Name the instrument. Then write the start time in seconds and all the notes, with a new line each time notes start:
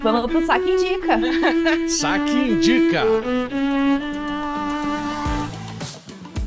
viola
0.00 D4
0.28 E4
0.50 F#4
1.02 E4
1.99 D4
2.47 E4
2.98 A3
3.22 B3
3.50 C#4
3.99 D4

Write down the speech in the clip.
Vamos pro saque indica. saque indica.